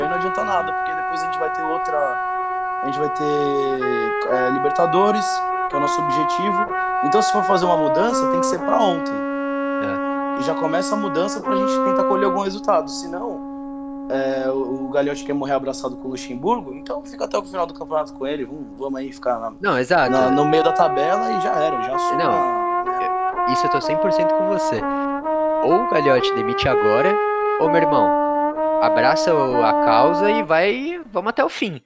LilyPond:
\new Staff \with { instrumentName = "trombone" } { \time 4/4 \tempo 4 = 63 fis'1 | gis'8 fis'4. f'4 fis'4 | dis'8 c'8 cis'2. | c'4 cis'2.~ |
cis'1~ | cis'4 fis'2 f'4 | fis'8 f'8 dis'4 cis'8 dis'8 f'8 g'8 | gis'4 d'4 dis'4 d'4 | }